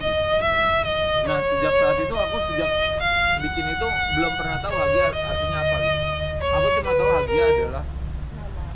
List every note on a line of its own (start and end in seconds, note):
0.00 0.41 D#5
0.41 0.84 E5
0.84 1.26 D#5
1.26 2.12 C#5
2.14 3.00 D#5
3.00 3.39 F5
3.39 4.67 F#5
4.70 5.12 C#5
5.12 6.40 D#5
6.40 6.83 C#5
6.83 7.26 B4
7.26 7.69 A#4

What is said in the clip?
Gitu sebenarnya. Nah sejak saat itu aku sejak bikin itu belum pernah tahu Hagia artinya apa gitu. Aku cuma tahu Hagia adalah nama.